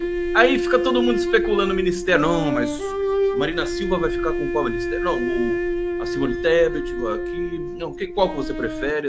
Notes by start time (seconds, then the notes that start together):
0.00 F4
2.11 D4
2.79 G4
3.50 F4
8.21 D#4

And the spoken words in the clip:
Aí fica todo mundo especulando o ministério. Não, mas Marina Silva vai ficar com qual ministério? Não, o, a Simone Tebet aqui. Não, que, qual que você prefere?